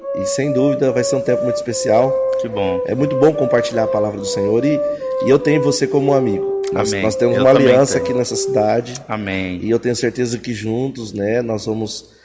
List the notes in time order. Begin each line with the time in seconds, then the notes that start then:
0.00 C#5
0.42 D5
0.84 C#5
1.25 D5
1.69 C5
2.49 B4
2.95 C5
3.32 D5
3.72 C5
4.15 B4
4.57 D5
4.99 C5
5.38 B4
5.78 G4
7.04 C5
7.86 B4
8.28 G4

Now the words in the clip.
e sem dúvida vai ser um tempo muito especial. Que bom. É muito bom compartilhar a palavra do Senhor e, e eu tenho você como um amigo. Nós, Amém. nós temos Eu uma aliança tenho. aqui nessa cidade Amém. e eu tenho certeza que juntos, né, nós vamos